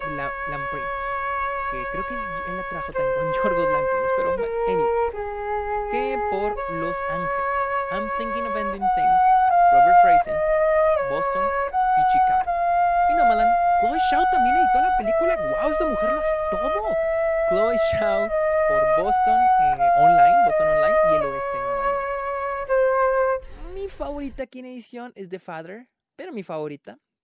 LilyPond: \new Staff \with { instrumentName = "flute" } { \time 4/4 \tempo 4 = 82 cis''1 | c''2 ais'4 gis'4~ | gis'4 cis''2. | fis''4 f''4 dis''4 cis''4 |
fis''4 f''2 fis''4~ | fis''8 e''8 dis''2 e''4~ | e''4 dis''4 fis''4 f''4 | dis''4 cis''2 c''4 | }